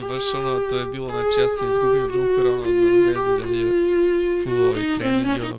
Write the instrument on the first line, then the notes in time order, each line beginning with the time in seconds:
viola
0.01 G4
1.08 G#4
1.57 G4
2.09 F#4
2.65 F4
3.14 G4
3.44 F4
4.47 F#4
4.74 D#4
5.00 C4
5.23 C#4
5.42 D#4